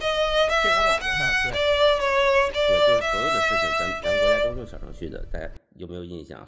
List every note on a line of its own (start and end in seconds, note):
0.00 0.49 D#5
0.49 0.99 E5
1.01 1.51 F#5
1.54 1.99 D5
1.99 2.50 C#5
2.54 3.01 D5
3.01 4.02 E5
4.03 4.53 D5